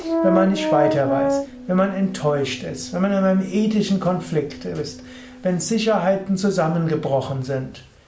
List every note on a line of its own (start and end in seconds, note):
0.00 0.48 E4
0.50 0.99 D#4
0.99 1.45 C#4
1.45 7.73 B3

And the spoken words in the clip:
Wenn man nicht weiter weiß, wenn man enttäuscht ist, wenn man in einem ethischen Konflikt ist, wenn Sicherheiten zusammengebrochen sind.